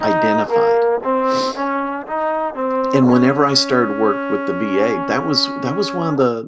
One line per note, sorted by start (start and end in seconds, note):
0.00 0.48 D#4
0.48 1.00 A#3
1.03 1.54 C4
1.54 2.06 C#4
2.06 2.54 D#4
2.54 3.06 C4
3.10 6.20 C#4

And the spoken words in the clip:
identified. And whenever I started work with the VA, that was that was one of the